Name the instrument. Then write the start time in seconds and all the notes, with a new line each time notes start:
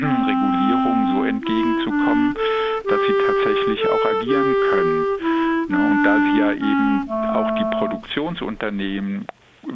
clarinet
0.00 C4
1.41 E4
1.87 D4
2.35 A4
2.84 G4
3.77 A4
4.25 G4
5.19 E4
5.67 D4
6.57 C#4
7.06 A3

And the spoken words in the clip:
Regulierung so entgegenzukommen, dass sie tatsächlich auch agieren können. Ne, und da sie ja eben auch die Produktionsunternehmen